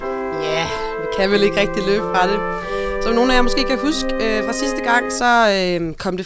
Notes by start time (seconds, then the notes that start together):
0.00 C4 E4 G4 C5
0.32 B3
0.63 A3 A4
0.99 B4
1.29 E3 G4 C5
1.95 F3 A4 D5
2.61 G3 G4 B4
3.89 C4 C5 D#5
4.58 G#4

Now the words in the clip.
Ja, vi kan vel ikke rigtig løbe fra det. Som nogle af jer måske kan huske øh, fra sidste gang, så øh, kom det